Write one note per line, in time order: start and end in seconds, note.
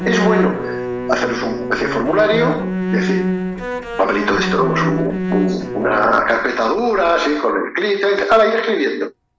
0.00 0.51 F#3
0.51 1.78 B2
1.81 2.05 C#3
2.05 2.30 D#3
2.31 2.56 E3
2.56 3.58 F#3
3.58 3.83 B3
3.83 4.08 A#3
4.08 4.34 G#3
4.37 4.59 F#3
4.59 5.10 E3
5.11 5.61 F#3
5.62 6.13 B2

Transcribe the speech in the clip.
Es bueno hacerles un de formulario, decir, papelito de esto, una carpeta dura, así, con el clic, ahora ir escribiendo.